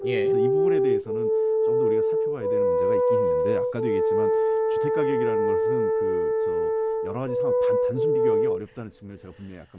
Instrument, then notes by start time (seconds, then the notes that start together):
horn
0.00 G4
1.06 A4
2.39 B4
3.76 A4
7.25 B4
7.94 A4